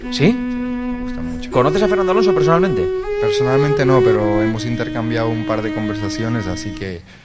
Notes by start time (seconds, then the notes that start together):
0.02 B3
1.52 F#4
3.03 G#4
3.79 F#4
4.19 E4
4.55 D#4